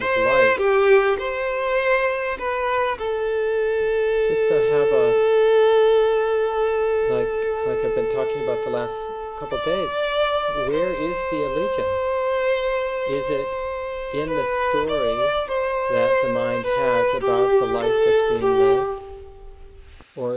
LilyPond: \new Staff \with { instrumentName = "violin" } { \time 4/4 \tempo 4 = 101 c''4 g'4 c''2 | b'4 a'2.~ | a'1~ | a'1 |
d''2 c''2~ | c''1 | b'4 d''4 c''2 | b'4 g'4 a'4 g'4 | }